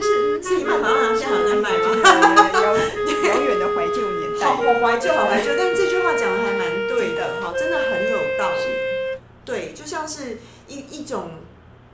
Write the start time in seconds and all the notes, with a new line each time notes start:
0.00 G#4
0.43 F#4
0.62 G#4
0.84 A4
1.24 G#4
1.66 A4
2.09 E4
2.51 A4
2.93 G#4
4.57 A#4
5.00 C5
5.42 A#4
7.51 C5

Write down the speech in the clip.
是是，是你卖好像现在还有在卖吗遥遥远的怀旧年代，好好怀旧，好怀旧。但是这句话讲的还蛮对的的，哈，真的很有道理。对，就像是一一种